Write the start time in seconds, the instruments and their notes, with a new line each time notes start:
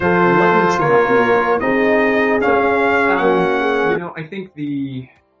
0.00 tuba F3, trombone F4, horn A4, trumpet C5
0.79 tuba A#3, horn A#4, trumpet C#5
1.60 tuba C4, trombone D#4, horn G#4, trumpet D#5
2.41 tuba C#4, trombone C#4, trumpet F5
3.17 tuba A#3, horn F#4, trumpet F#5
3.60 horn G#4